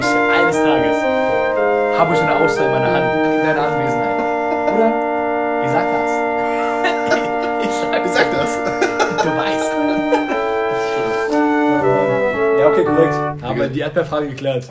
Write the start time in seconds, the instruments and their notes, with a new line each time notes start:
0.00 tuba D4, trombone F4, horn A#4, trumpet F5
0.50 tuba D#4, trombone D#4, trumpet G5
0.78 tuba D4
1.01 tuba C4, horn C5
1.29 tuba A#3
1.54 tuba G#3, trumpet F5
2.07 tuba A#3, trombone D4, horn A#4
2.32 tuba G#3
2.55 tuba G3, trombone D#4, trumpet G5
2.85 tuba F3
3.09 tuba D#3
3.60 tuba A#3, trombone D4, trumpet F5
9.23 trombone D#4, tuba D#4, trumpet G5
9.75 tuba D4
10.26 tuba C#4, trombone E4, horn A4
11.28 tuba D4, trombone D4, trumpet F#5
11.79 tuba G3, horn B4, trumpet E5
12.07 trombone C#4
12.20 trombone B3
12.31 tuba A3, trombone C#4, horn A4
12.84 tuba D3, trombone F#4, trumpet D5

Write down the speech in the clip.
ich dir, eines Tages habe ich so eine Auster in meiner Hand, in deiner Anwesenheit. Oder? Ich sag das. ich sag, Ich sag das. du weißt. oh Mann. Ja, okay, korrekt. Da haben wir die Erdbeerfrage geklärt.